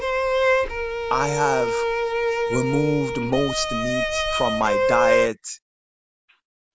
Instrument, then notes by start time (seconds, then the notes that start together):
violin
0.00 C5
0.69 A#4
3.32 D#5
4.65 C5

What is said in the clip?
I have removed most meat from my diet.